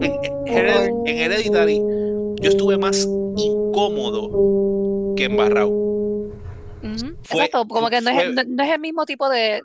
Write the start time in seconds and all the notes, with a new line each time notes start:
0.00 C#4
0.48 A#3
1.43 G#3
2.41 G3
3.34 G#3
4.32 G3
5.29 G#3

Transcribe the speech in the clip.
en. Hered- en Hereditary yo estuve más incómodo que. Ujú, Fue- Exacto, como que no es, fue- no, no es el mismo tipo de,